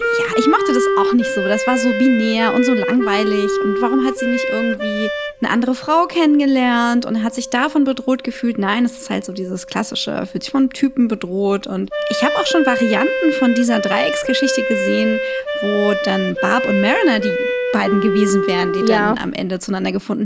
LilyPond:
\new Staff \with { instrumentName = "clarinet" } { \time 4/4 \tempo 4 = 101 ais'8 a'8 g'4 c''2 | b'4 g'2 c''4 | d''4 c''2.~ | c''1~ |
c''1 | d''4 c''2 d''4 | c''2 d''4. c''8~ | c''4 b'4 g'2 | }